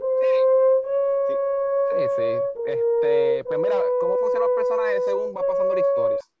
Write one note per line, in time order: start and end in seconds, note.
0.00 0.83 C5
0.83 2.54 C#5
2.55 3.41 A#4
3.45 5.35 B4
5.35 6.21 C#5